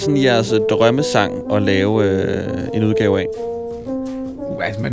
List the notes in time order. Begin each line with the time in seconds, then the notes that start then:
0.00 G3
0.47 A3
0.97 B3
1.45 C4
1.92 G3
2.44 C4
2.65 A#3
2.88 A3
3.36 A#3
3.85 C4
4.38 C#4